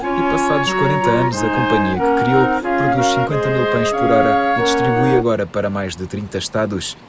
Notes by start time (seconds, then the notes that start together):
0.00 C#4 F4 C#5 G#5
0.65 F#3 F#4 A#5
0.99 F4
1.31 G#3 D#4 C5 G#5
1.94 A#3 C#4 A#4 F#5
2.30 C4 D#4
2.60 C#4 F4 G#4 F5
2.95 F#4 A#4
3.27 G#3 G#4 C5 D#5
3.91 C#4 C#5 F5
4.56 A#3 C#4 F#5
4.90 D#4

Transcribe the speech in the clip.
e, passados 40 anos, a companhia que criou produz 50 mil pães por hora e distribui agora para mais de 30 estados.